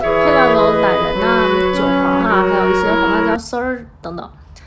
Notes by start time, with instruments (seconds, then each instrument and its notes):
0.00 bassoon E3, clarinet G#4, oboe C#5, flute E5
0.57 oboe B4, flute D#5
1.12 bassoon F#3, clarinet F#4, flute C#5
1.72 clarinet C#4
2.27 clarinet F#4, oboe A#4
2.84 clarinet E4